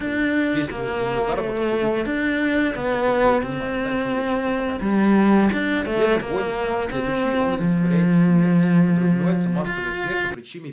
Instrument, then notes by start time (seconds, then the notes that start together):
cello
0.00 D4
0.70 A#3
1.36 A3
2.05 D4
2.75 B3
3.42 C4
4.80 G3
5.52 D4
5.85 A3
6.20 A#3
6.91 C4
7.58 F3
9.64 F4